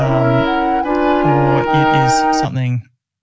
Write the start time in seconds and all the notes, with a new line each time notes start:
0.00 C#4 E4 A#4 E5
0.45 F#5
0.82 D4 F4 B4 G#5
1.27 A#4
1.64 D#4 G5